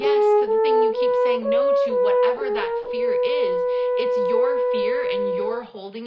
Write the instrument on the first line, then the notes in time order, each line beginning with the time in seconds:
horn
0.00 G#4
0.46 A4
0.93 B4
1.42 C#5
1.89 B4
2.37 G#4
2.59 A#4
2.84 B4